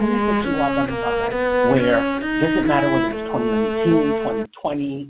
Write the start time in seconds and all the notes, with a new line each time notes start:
0.00 G#3
0.44 C#4
0.88 A#3
1.31 B3
1.79 C#4
2.21 D#4
2.66 E4
3.11 A3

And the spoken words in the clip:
want to set you up on a level where doesn't matter whether it's 2019, 2020,